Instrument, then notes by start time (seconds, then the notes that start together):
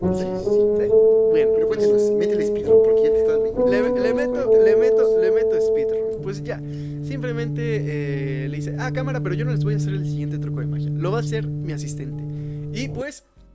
tuba
0.02 F#3
0.44 G#3
0.88 A3
1.74 G#3
2.66 A3
3.56 B3
4.44 A3
6.17 D3